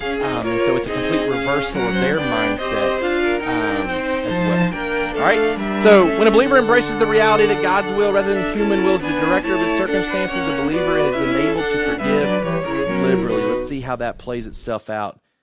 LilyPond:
<<
  \new Staff \with { instrumentName = "violin" } { \time 4/4 \tempo 4 = 140 f''8 dis''8 cis''4 dis''4 f''4 | fis''4 g''4 dis''4 f''4 | g''2 a''4 g''4 | f''4 e''2 fis''4~ |
fis''2.~ fis''8 e''8 | a''4 gis''4 a''4 fis''4~ | fis''4 d''4 e''4 fis''4 | e''8 d''8 cis''2 b'4 | }
  \new Staff \with { instrumentName = "violin" } { \time 4/4 gis'4 ais'4 gis'2 | ais'8 c''8 d''4 c''4. ais'8~ | ais'4 c''2 ais'4 | a'4 ais'4 a'2~ |
a'1~ | a'4 b'4 cis''4 a'8 b'8 | cis''4 b'4. a'4. | b'4. ais'16 gis'16 ais'4 fis'4 | }
  \new Staff \with { instrumentName = "viola" } { \time 4/4 cis'8 dis'8 f'4 dis'4 cis'4~ | cis'4 d'4 g'4 f'4 | dis'8 d'8 dis'2 d'4~ | d'2 cis'4 d'4~ |
d'1 | e'4 d'4 e'4 d'4 | cis'4 fis'4 e'4 d'8 cis'8 | b8 d'8 g'8 e'8 cis'8 fis'16 e'16 dis'4 | }
  \new Staff \with { instrumentName = "cello" } { \time 4/4 cis'8 c'8 ais4 c'4 cis'4 | fis4 b4 c'4 d'4 | dis'4 c'4 f4 ais4 | a4 g4 a4 d4~ |
d2. d'4 | cis'4 b4 a4 d'4 | ais4 b4 cis'4 d'4 | g8 fis8 e8 cis8 fis4 b,4 | }
>>